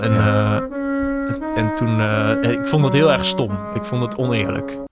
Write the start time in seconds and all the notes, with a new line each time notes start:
0.00 C4
0.69 C#4
1.39 D#4
2.10 C#4
2.78 F#3
3.47 G#3
4.18 C#3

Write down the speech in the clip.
En, eh, en toen... eh, ik vond het heel erg stom. Ik vond het oneerlijk.